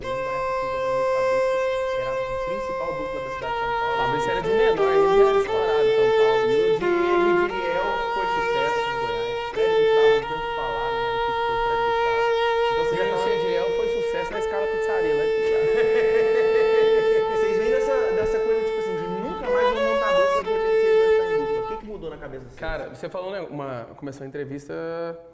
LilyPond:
\new Staff \with { instrumentName = "violin" } { \time 4/4 \tempo 4 = 88 c''1~ | c''4 ais'4. a'8 g'4 | a'2 f'4 ais'4~ | ais'2 a'4 ais'4~ |
ais'1~ | ais'4 a'2.~ | a'1~ | a'8 b'8 cis''4 a'2 | }